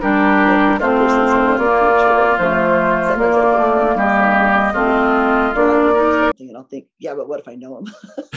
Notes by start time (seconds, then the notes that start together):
0.00 G3 D4 G4 A#4
0.79 A3 C4 F4 C5
1.58 A#3 D5
2.37 F3 A3 C5
3.16 A#3 D5
3.57 A3
3.95 G3 G4 D#5
4.73 A3 C4 F4
5.54 A#3 D4 D5
5.94 D#4 A#4